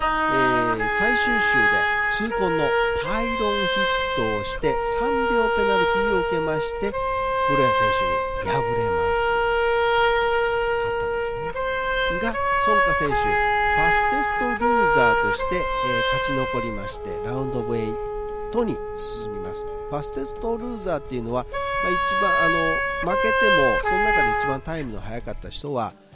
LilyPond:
\new Staff \with { instrumentName = "oboe" } { \time 4/4 \tempo 4 = 78 dis'4 gis'2 ais'4 | c''2 ais'2~ | ais'4 c''2 ais'4~ | ais'2. c''4 |
cis''4 gis'2 ais'4 | c''2 gis'2~ | gis'1 | cis''2 c''4 gis'4 | }